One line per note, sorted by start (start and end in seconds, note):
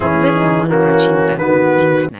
0.00 1.37 E3
0.00 0.67 C#4
0.00 0.30 E4
0.00 0.68 G#4
0.33 0.68 D#4
0.67 1.37 A#3
0.67 1.40 C#4
0.67 1.38 F#4
1.37 2.07 D#3
1.37 2.08 B3
1.37 2.09 F#4
1.37 2.08 B4